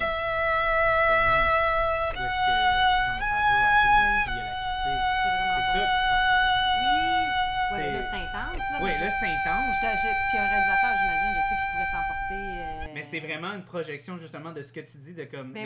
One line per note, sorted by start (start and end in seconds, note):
0.00 2.13 E5
2.15 3.20 F#5
3.20 4.27 G#5
4.27 8.56 F#5
8.58 12.86 G5